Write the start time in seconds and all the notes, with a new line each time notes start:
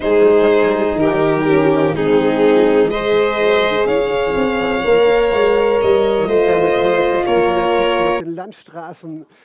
0.00 G#3 D#4 G#4 C5
0.95 D#3 G4 A#4
1.46 C#4
1.93 G#3 C4 D#4 G#4
2.90 G#4 C5 D#5
3.85 C#4 C#5 F5
4.34 C4
4.84 A#3 A#4
5.32 G#3
5.81 G3 D#5
6.26 A3 F4 C5
7.26 A#3 A#4 C#5